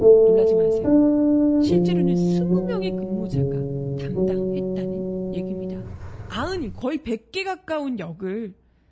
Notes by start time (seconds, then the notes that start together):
0.00 A3
0.83 D4
1.69 F3
2.49 F#3
3.32 C#3
4.15 F#3